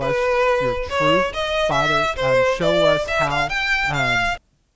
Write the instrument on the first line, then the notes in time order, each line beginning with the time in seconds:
violin
0.01 B4
0.89 C#5
1.33 D#5
1.71 E5
2.16 C5
2.61 D5
3.07 E5
3.30 F5
3.49 G5
3.93 F5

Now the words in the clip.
us your truth. Father, um, show us how um,